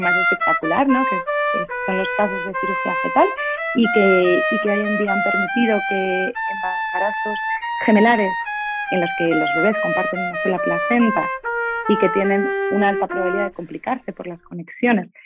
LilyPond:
\new Staff \with { instrumentName = "trumpet" } { \time 4/4 \tempo 4 = 142 f''4 e''8 d''8 c''4 d''4 | b'2 c''2 | d''8 e''8 f''4 dis''4 d''8 dis''8 | f''4 g''2 a''4~ |
a''2 ais''2 | gis''4 g''4 f''4 dis''4 | f''8 dis''8 d''4 c''4 ais'4 | a'4 g'2 f'4 | }